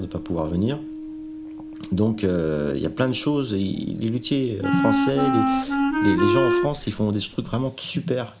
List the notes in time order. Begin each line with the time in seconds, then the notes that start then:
0.00 D#4
4.60 C#4
5.13 C4
5.67 C#4
5.91 D#4
6.16 F4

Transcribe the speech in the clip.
de ne pas pouvoir venir. Donc, euh, il y a plein de choses. Les luthiers euh, français, les, les, les gens en France, ils font des trucs vraiment super.